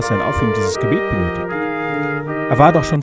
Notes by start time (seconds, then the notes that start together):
0.00 A#3 F4 A#4 D5
0.38 A3
0.73 G3 G4 D#5
1.15 F3
1.48 D#3 G#4 F5
1.89 D3
2.25 D#3 G4 D#5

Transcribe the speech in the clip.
sein, auf ihm dieses Gebet benötigt? Er war doch schon